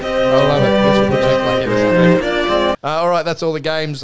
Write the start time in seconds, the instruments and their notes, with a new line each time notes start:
0.00 cello C4 G4, horn C5, violin D#5
0.55 cello G3, horn B4, violin D5
1.09 cello C4, horn C5, violin D#5
1.64 cello G#3 D#4, horn G#4, violin C5
1.90 cello F3, horn G4
2.17 cello A#3 D4, horn F4, violin D5
2.48 cello G#3 C4